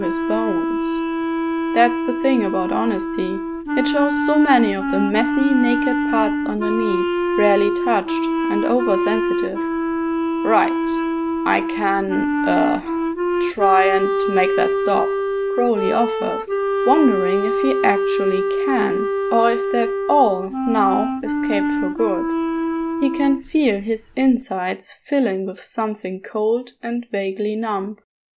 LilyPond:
\new Staff \with { instrumentName = "clarinet" } { \time 4/4 \tempo 4 = 82 e'1~ | e'4 d'4. cis'8 d'4~ | d'4 f'2 e'4 | f'4 e'2.~ |
e'8 d'4 e'8 f'8 g'4.~ | g'4. a'4 g'4.~ | g'1 | c'4 d'4 e'2 | }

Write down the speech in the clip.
his bones. That's the thing about honesty. It shows so many of the messy, naked parts underneath, rarely touched and oversensitive. Right. I can, uh, try and make that stop, Crowley offers, wondering if he actually can, or if they've all now escaped for good. He can feel his insides filling with something cold and vaguely numb.